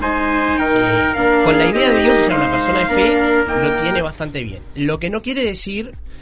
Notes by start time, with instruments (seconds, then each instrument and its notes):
0.00 bassoon G#3, viola D#4, trumpet C5 G#5
0.57 bassoon D#3, trumpet A#4 G5
1.14 bassoon A#3, viola D4, trumpet F5
1.46 trumpet G#4
1.72 bassoon C4, viola D#4, trumpet G4 D#5
2.03 bassoon A#3
2.29 bassoon G#3, trumpet C5 F5
2.87 bassoon A#3, viola D4, trumpet A#4
3.45 bassoon D#3, viola A#3, trumpet G5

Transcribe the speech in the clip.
eh, con la idea de Dios, o sea, una persona de fe, lo tiene bastante bien. Lo que no quiere decir